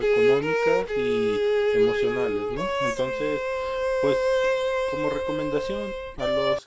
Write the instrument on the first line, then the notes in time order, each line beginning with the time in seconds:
violin
0.01 G#4
0.41 A#4
0.88 G#4
2.56 C#5
2.96 C5
6.19 D5